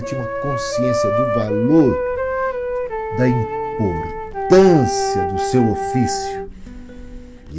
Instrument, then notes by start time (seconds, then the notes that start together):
flute
0.00 C#5
0.72 D5
1.46 B4
2.17 C5
2.52 B4
2.88 A4
4.33 G4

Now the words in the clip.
tinha uma consciência do valor, da importância do seu ofício. E